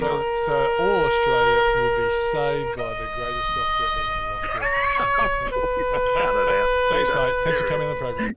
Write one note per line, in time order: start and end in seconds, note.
0.00 2.77 A#4
2.77 4.61 D#5
4.61 5.50 C#5
5.50 8.27 B4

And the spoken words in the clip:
So, so all Australia will be saved by the greatest doctor ever, Ross Walker. Please cut it out. Thanks, Peter, mate. Thanks for serious. coming on the program.